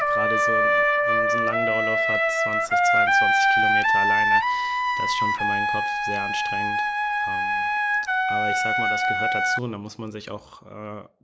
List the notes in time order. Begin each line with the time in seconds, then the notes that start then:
0.00 D5
1.52 E5
2.70 F5
3.07 G5
3.84 A5
4.41 B5
5.38 G#5
8.07 F#5